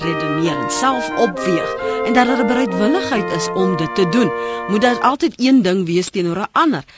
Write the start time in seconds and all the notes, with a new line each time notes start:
0.00 D#4 G4 A#4 D#5
0.43 D4 F4 A#5
0.89 D#4 G5
1.11 D4 F4
1.31 C4 G4 C5 D#5
1.58 A#3
1.78 A3 C4 F5
2.24 A#3 D4 A#4
2.66 C4 D#4 D#5
3.13 F3 F4 A4
3.56 A#3 A#4 D5